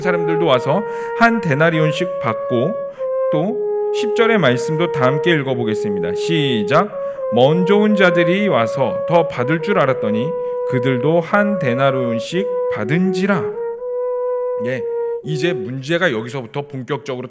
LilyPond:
\new Staff \with { instrumentName = "horn" } { \time 4/4 \tempo 4 = 122 gis'4 ais'2~ ais'8 c''8 | cis''2 c''4 gis'4~ | gis'4 ais'2 gis'4~ | gis'2 cis''8 c''8 ais'4 |
c''4 cis''2 b'8 ais'8 | b'2. cis''4~ | cis''4 b'4 fis'4 gis'8 ais'8 | b'2 ais'4 fis'4 | }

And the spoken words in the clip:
사람들도 와서 한 데나리온씩 받고 또 10절의 말씀도 다 함께 읽어보겠습니다. 시작. 먼저 온 자들이 와서 더 받을 줄 알았더니 그들도 한 데나리온씩 받은지라. 예, 이제 문제가 여기서부터 본격적으로